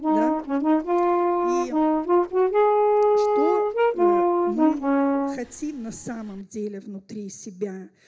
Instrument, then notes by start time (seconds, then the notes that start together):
saxophone
0.00 D#4
0.44 C#4
0.61 D#4
0.83 F4
1.68 D#4
2.05 F4
2.30 F#4
2.50 G#4
3.74 A#4
3.93 F4
4.54 D#4
4.78 C#4